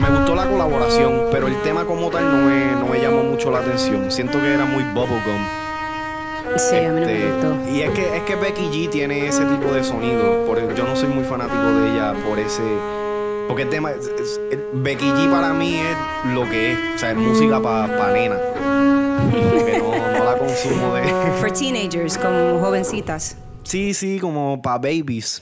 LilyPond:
\new Staff \with { instrumentName = "double bass" } { \time 4/4 \tempo 4 = 84 cis'8 c'8 ais4 gis4 cis'4 | ais4 c'4 d'4 dis'4~ | dis'4 b4 c'4 gis4~ | gis4 cis'8 c'8 ais4 c'4 |
cis'4 gis2.~ | gis4 cis'4 dis'4 e'4 | a4 b4 cis'4 ais4 | b4 fis2 b4 | }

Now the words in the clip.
Me gustó la colaboración, pero el tema como tal no me, no me llamó mucho la atención. Siento que era muy bubblegum. Sí, a mí no me Este, gustó. Y es que, es que Becky G tiene ese tipo de sonido. Por, yo no soy muy fanático de ella por ese. Porque el tema. es- es- el- Becky G para mí es lo que es. O sea, es música para pa nena. Como que no, no la consumo de. For teenagers, como jovencitas. sí, sí, como para babies.